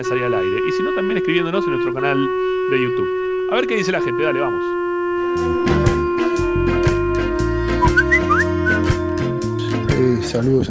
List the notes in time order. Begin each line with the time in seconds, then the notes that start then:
0.00 F#4
1.50 F4
1.94 F#4
3.94 F4